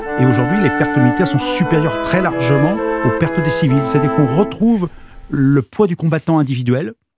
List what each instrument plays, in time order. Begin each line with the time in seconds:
0.00 bassoon D3, clarinet D4, oboe A4, flute F#5
0.92 bassoon D4
1.18 bassoon C#4
1.37 bassoon B3, oboe B4
1.63 bassoon A3
1.83 bassoon G#3, clarinet E4, flute E5
2.29 bassoon E3, oboe G#4, flute D5
2.74 bassoon A3, oboe A4, flute C5
3.19 bassoon E3, oboe G#4, flute B4
3.65 bassoon A2, clarinet C4, oboe E4, flute A4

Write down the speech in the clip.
et aujourd'hui, les pertes militaires sont supérieures très largement aux pertes des civils. C'est-à-dire qu'on retrouve le poids du combattant individuel,